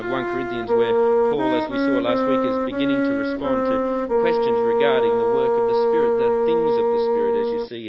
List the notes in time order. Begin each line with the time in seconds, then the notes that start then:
0.00 F4
0.67 A#3
1.37 D#4
1.69 C#4
2.05 C4
2.70 C#4
3.42 C4
4.08 A#3